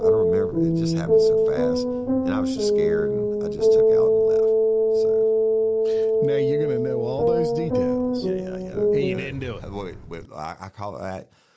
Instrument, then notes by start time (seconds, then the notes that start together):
tuba
0.00 A3
0.52 E3
1.07 A3
1.55 B3
2.06 C4
2.56 G#3
3.59 A3
7.18 A#3
7.70 B3
8.22 F#3
8.75 G#3
9.00 F#3